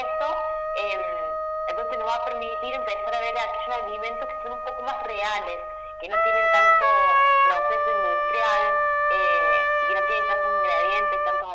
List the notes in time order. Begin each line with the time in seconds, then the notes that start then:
0.00 D#5
6.12 E5
6.81 C#5
7.54 D5